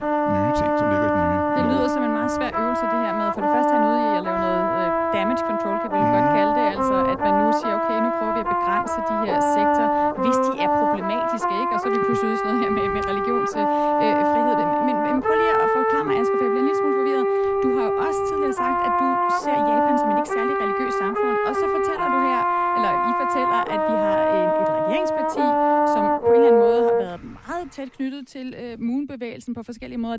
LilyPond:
\new Staff \with { instrumentName = "trombone" } { \time 4/4 \tempo 4 = 71 d'2. e'4 | d'4 e'2 d'4 | c'8 d'8 e'4 f'8 e'8 d'4 | c'8 d'8 e'8 f'8 g'2 |
d'2 a'4 g'4~ | g'2 f'4 d'4 | g'4 gis'8 g'8 f'2 | dis'2 d'4 ais4 | }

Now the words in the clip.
nye ting, som ligger i den nye Det lov. lyder som en meget svær øvelse, det her med, for det første er han ude i at lave noget øh, damage control, kan vi mm. godt kalde det, altså at man nu siger, okay, nu prøver vi at begrænse de her sektorer, hvis de er problematiske, ikke? Og så er vi pludselig ude i sådan noget her med, med religionsfrihed. Øh, men, men prøv lige at forklare mig, Asger, for jeg bliver en lille smule forvirret. Du har jo også tidligere sagt, at du ser Japan som et ikke særlig religiøst samfund, og så fortæller du her, eller I fortæller, at vi har en, et regeringsparti, som på en eller anden måde har været meget tæt knyttet til øh, Moon-bevægelsen på forskellige måder, måder.